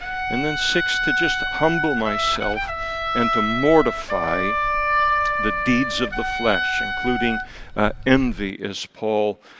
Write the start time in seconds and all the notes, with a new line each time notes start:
0.00 F#5
2.04 E5
2.40 F#5
2.55 G5
2.67 E5
4.08 D5
6.11 F#5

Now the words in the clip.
And then six, to just humble myself and to mortify the deeds of the flesh, including uh, envy, as Paul